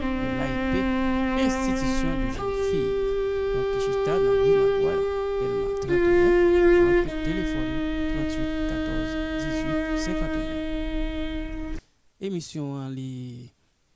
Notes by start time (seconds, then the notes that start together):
0.00 C4
2.37 G4
5.88 F4
7.06 D#4